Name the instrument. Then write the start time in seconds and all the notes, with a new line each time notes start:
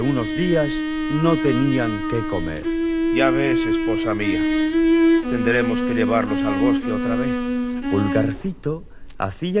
viola
0.00 D#4
2.63 E4
4.21 D#4
4.71 E4
5.23 B3
6.27 C#4
6.82 B3
7.82 C#4